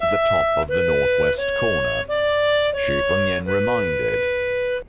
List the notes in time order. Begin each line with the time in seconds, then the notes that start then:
0.00 E5
0.68 B4
1.37 C#5
2.08 D5
2.73 C#5
3.45 B4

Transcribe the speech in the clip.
the top of the northwest corner. Xu Fengnian reminded,